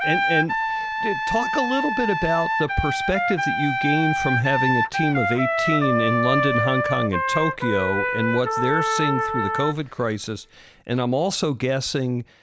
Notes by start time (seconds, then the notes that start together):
0.00 G5
0.48 A5
2.68 G5
3.13 F5
3.36 G5
4.43 A5
4.92 G5
5.14 F5
5.37 E5
5.80 D5
7.12 C5
7.60 B4
8.44 A4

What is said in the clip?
And and talk a little bit about the perspective that you gain from having a team of 18 in London, Hong Kong, and Tokyo and what they're seeing through the COVID crisis. And I'm also guessing